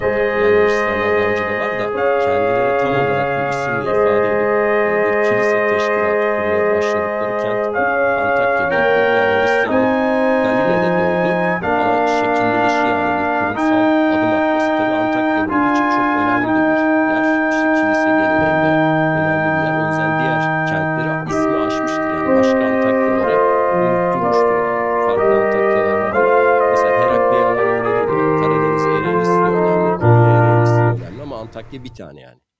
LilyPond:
<<
  \new Staff \with { instrumentName = "trumpet" } { \time 4/4 \tempo 4 = 62 dis''2 f''2 | dis''1 | f''4 g''4 gis''2 | f''2 g''2 |
gis''4 g''2.~ | g''2 dis''2~ | dis''4 d''4 dis''4 f''8 dis''8 | d''4 c''2 ais'4 | }
  \new Staff \with { instrumentName = "horn" } { \time 4/4 c''2 cis''2 | c''1 | cis''2 c''2 | ais'1~ |
ais'1~ | ais'2. c''4~ | c''4 ais'2 c''4~ | c''8 ais'4. a'4 f'4 | }
  \new Staff \with { instrumentName = "trombone" } { \time 4/4 gis'1~ | gis'1~ | gis'4 ais'4 dis'2 | d'2 dis'2 |
f'4 dis'2.~ | dis'2 g'2 | f'2 g'4 f'4~ | f'8 g'16 gis'16 g'4 f'8 dis'8 d'4 | }
  \new Staff \with { instrumentName = "tuba" } { \time 4/4 gis2 cis'4 cis4 | gis1 | cis'4 ais4 c'4 f4 | ais2 dis'2 |
d'4 dis'2 dis4~ | dis2 dis'4 c'4 | a8 f8 ais4 g4 a4 | ais4 dis4 f4 ais,4 | }
>>